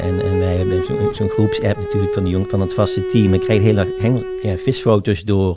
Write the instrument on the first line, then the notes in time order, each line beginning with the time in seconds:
viola
0.00 G#4
0.58 F#4
0.86 G#4
1.16 A4
1.73 G#4
2.30 F#4